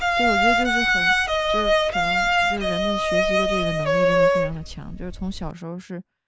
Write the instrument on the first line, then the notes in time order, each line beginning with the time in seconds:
violin
0.00 F5
0.65 F#5
1.27 D#5
1.92 F5
2.60 D#5
3.85 C#5